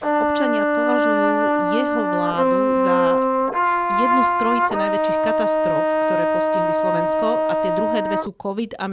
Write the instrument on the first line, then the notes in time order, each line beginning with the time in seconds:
trombone
0.02 D4
2.35 C4
3.53 F4
4.72 D#4